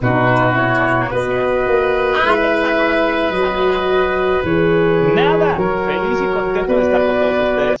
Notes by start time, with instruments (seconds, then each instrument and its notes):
0.01 tuba B2, horn D#4, oboe F#4, flute B4
0.52 horn E4, flute C#5
1.10 tuba B3, horn F#4, oboe B4, flute D#5
1.67 tuba A#3
2.23 tuba G#3, horn E4, flute E5
3.30 tuba F#3, horn F#4, flute D#5
4.43 tuba E3, horn G#4, flute C#5
5.54 tuba F#3, horn F#4, oboe A#4
6.67 tuba B3, oboe B4, flute D5